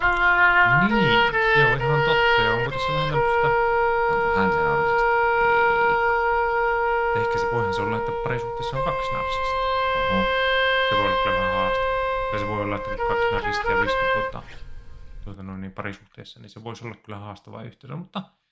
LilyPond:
\new Staff \with { instrumentName = "oboe" } { \time 4/4 \tempo 4 = 134 f'2 ais'4 a'4 | ais'2 c''4 ais'4~ | ais'1~ | ais'1~ |
ais'2.~ ais'8 c''8~ | c''1~ | c''1~ | c''4 ais'4 gis'8 ais'8 c''4 | }